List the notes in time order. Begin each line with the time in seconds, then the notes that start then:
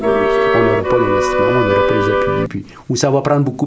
0.00 A#3 G4 C#5 E5
0.80 B3 F#4 B4 D5
1.66 G4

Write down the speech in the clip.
on n'aura pas l'investissement, on n'aura pas les appuis, puis, ou ça va prendre beaucoup